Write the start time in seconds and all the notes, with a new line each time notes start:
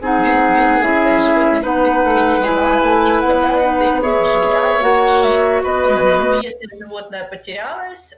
0.00 C4 D#4 G#4 F#5
0.81 C#4 E4 E5
1.62 B3 D#4 B4 F#5
2.04 A3
2.39 G#3 E4 G#5
2.83 A3
3.20 B3 F#5
3.63 D#4
4.02 G#4 C#5 E5
4.80 A#3 F#4 F#5
5.22 E5
5.63 B3 B4 D#5